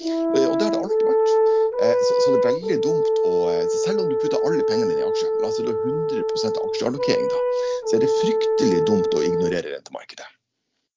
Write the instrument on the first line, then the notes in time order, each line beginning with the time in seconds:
horn
0.00 E4
0.86 A4
1.72 B4
2.62 A4
6.96 B4
7.82 A4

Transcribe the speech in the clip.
Og og det har det alltid vært. Eh, Så, så det er veldig dumt å eh, Selv om du putter alle pengene dine i aksjer, la oss si du har 100% aksjeallokering, da, så er det fryktelig dumt å ignorere rentemarkedet.